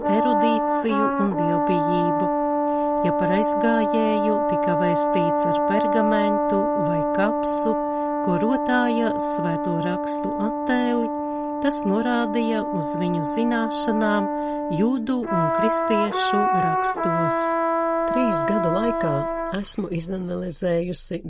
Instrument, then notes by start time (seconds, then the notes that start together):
trombone
0.00 D4
0.87 C#4
1.32 D4
15.23 E4
16.11 F#4
16.96 E4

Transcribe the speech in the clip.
erudīciju un dievbijību. Ja par aizgājēju tika vēstīts ar pergamentu vai kapsu, ko rotāja svēto rakstu attēli, Tas norādīja uz viņu zināšanām jūdu un kristiešu rakstos. Trīs gadu laikā esmu izanalizējusi